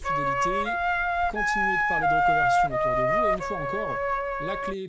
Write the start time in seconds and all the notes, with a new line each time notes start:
0.03 C#5
0.64 F5
1.34 G#5
2.01 F5
2.69 D#5
3.39 C#5